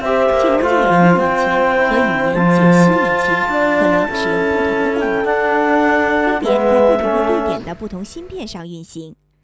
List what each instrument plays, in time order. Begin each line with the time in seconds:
0.00 cello C4, trombone G4, horn C5, clarinet E5
0.30 cello A#3
0.61 cello A3, trombone F4, clarinet F5
0.88 cello F3
1.16 cello C4, clarinet G5
1.76 trombone E4
2.34 cello F3, trombone F4, clarinet A5
2.93 cello F4
3.48 cello D4, horn D5
4.10 cello C#4, trombone E4, horn A4
4.99 clarinet G5
5.24 cello D4, trombone D4, clarinet F#5
6.41 cello G#3, trombone B3, horn B4, clarinet E5
7.01 cello A3, trombone C#4, horn A4